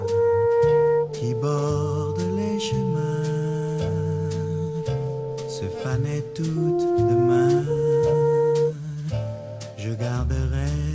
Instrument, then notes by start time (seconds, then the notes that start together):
horn
0.00 A#4
1.09 A4
6.55 F4
7.67 A#4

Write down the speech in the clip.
qui bordent les chemins se fanaient toutes demain je garderai